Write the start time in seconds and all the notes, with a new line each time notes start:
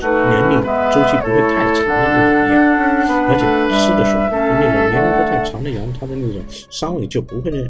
0.00 A3 D#4 F#4 B4
0.32 C#4
0.63 G#3 B3 B4 E5
1.20 A3 E4 A4 C#5
1.84 D3 D4 F#5
2.47 D4
2.76 C#4
3.06 B3 B4
3.39 A3
3.68 G3 E5
4.29 A3 C#4 A4
4.89 D3 A3 F#5